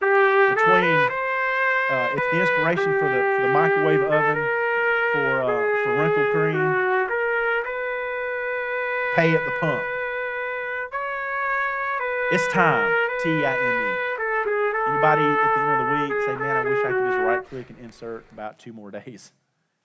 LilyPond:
\new Staff \with { instrumentName = "trumpet" } { \time 4/4 \tempo 4 = 110 g'4 a'8 b'8 c''2 | b'4 g'2~ g'8 a'8 | ais'2 gis'2 | fis'4 ais'4 b'2~ |
b'1 | cis''2 b'4 ais'4 | b'2 a'8 gis'8 a'4~ | a'4. gis'8 a'8 gis'8 fis'4 | }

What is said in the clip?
between uh, it's the inspiration for the, for the microwave oven, for, uh, for wrinkle cream, pay at the pump. It's time, T I M E. Anybody at the end of the week say, man, I wish I could just right click and insert about two more days?